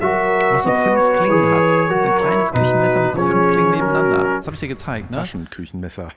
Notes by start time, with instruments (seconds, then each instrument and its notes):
0.00 tuba F#3, trombone F#4, horn A#4, trumpet E5
0.63 tuba B3, horn B4, trumpet D#5
0.96 trumpet C#5
1.27 tuba E3, trombone G#4
1.87 tuba F#3, trombone F#4, horn A#4
2.22 trombone E4
2.52 tuba B2, trombone D#4, horn F#4, trumpet B4
3.14 tuba F3, trombone C#4, horn G#4, trumpet C#5
3.80 tuba F#3, horn F#4, trumpet A#4